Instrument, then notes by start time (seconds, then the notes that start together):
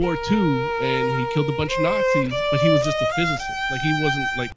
violin
0.02 A#4
1.68 C5
2.31 D5
2.83 D#5
3.11 F5
3.39 G5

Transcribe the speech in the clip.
War II, and he killed a bunch of Nazis, but he was just a physicist. Like he wasn't like